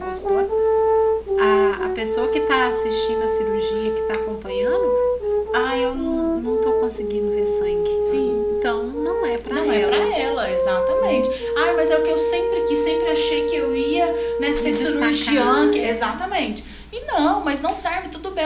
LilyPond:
\new Staff \with { instrumentName = "horn" } { \time 4/4 \tempo 4 = 121 fis'8 g'8 a'4. g'4 fis'8 | a'1~ | a'4 b'4. gis'8 a'8 b'8 | e'4 a'4 gis'2~ |
gis'2 ais'4 gis'4~ | gis'8 ais'8 c''2 ais'4~ | ais'1~ | ais'2. gis'4 | }